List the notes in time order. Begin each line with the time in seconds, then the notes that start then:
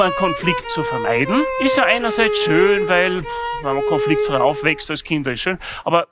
0.00 C#5
0.42 B4
0.63 A#4
1.23 C5
2.00 G#4
3.23 A#4
3.63 G#4